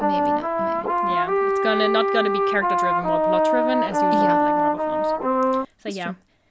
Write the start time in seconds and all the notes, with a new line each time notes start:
0.00 D4
0.41 E4
0.87 F4
1.27 G4
2.61 F4
3.03 D#4
3.91 D4
4.76 D#4
5.21 C4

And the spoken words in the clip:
maybe not. Maybe not. Yeah, it's gonna not gonna be character driven, more plot driven as usual Yeah. with like Marvel films. So That's yeah, true.